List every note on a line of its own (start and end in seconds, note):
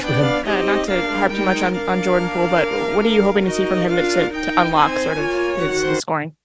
0.00 0.43 B3
0.00 0.43 D4
0.00 0.44 D5
0.00 0.22 G5
0.22 0.43 F5
0.44 0.88 C4
0.44 0.87 D#4
0.44 0.87 G4
0.44 0.87 D#5
0.87 1.09 A#3
0.87 1.30 D4
0.87 4.71 A#4
0.87 1.29 F5
1.09 1.30 G#3
1.29 1.51 G3
1.29 1.72 D#4
1.29 1.72 G5
1.53 1.72 G#3
1.72 3.43 A#3
1.72 3.42 D4
1.72 3.45 F5
3.42 3.87 D#4
3.42 3.85 F#4
3.42 3.88 D#5
3.87 4.30 D4
3.87 4.30 F4
3.87 4.31 F5
4.30 4.73 D#4
4.30 5.16 D#4
4.30 4.75 G5
4.71 5.16 C4
4.71 5.14 C5
4.71 5.57 G#5
5.16 5.59 A#3
5.16 5.57 F4
5.16 5.80 C#5
5.57 6.00 D#3
5.57 6.00 F#4
5.57 6.00 F#5
5.81 6.00 C5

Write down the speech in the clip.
for him. Uh, not to harp too much on, on Jordan Poole, but what are you hoping to see from him that to, to unlock sort of his his scoring?